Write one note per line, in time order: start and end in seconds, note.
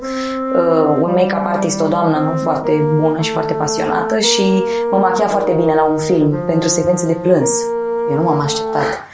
0.00 1.05 C4
1.05 2.11 G3
2.12 2.62 C4
2.62 3.15 A#3
3.18 4.21 A3
4.21 5.26 A#3
5.28 6.31 D#3
6.31 7.36 F3
7.38 8.42 A#3
8.42 8.94 A3